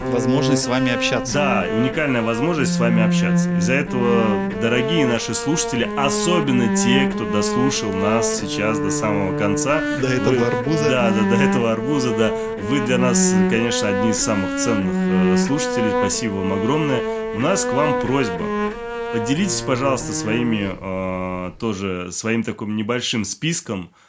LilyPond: \new Staff \with { instrumentName = "cello" } { \time 4/4 \tempo 4 = 93 c4 c'4 g8 a8 ais4 | f2 g4 a4 | ais4 gis4 g4 gis4 | a4 d2 d'8 cis'8 |
b8 a8 g4 a4. gis8 | fis4 b4 cis'4 fis4 | b4 a2 b4 | ais8 gis8 ais4 ais,4 dis4 | }